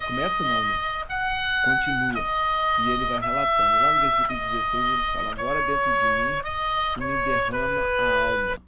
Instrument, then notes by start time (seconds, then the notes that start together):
oboe
0.00 D#5
1.09 F#5
2.14 D#5
3.21 E5
4.28 D#5
5.37 C#5
6.43 D#5
7.00 C#5
7.51 B4